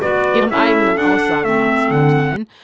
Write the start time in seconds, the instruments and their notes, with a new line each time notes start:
0.00 double bass B3, clarinet F#4, horn B4, trumpet D5
0.49 double bass C#4, clarinet E4, horn A4, trumpet E5
0.96 double bass D4, clarinet D4, trumpet F#5
1.42 double bass A3, clarinet C4, trumpet E5
1.90 double bass D3, trumpet F#5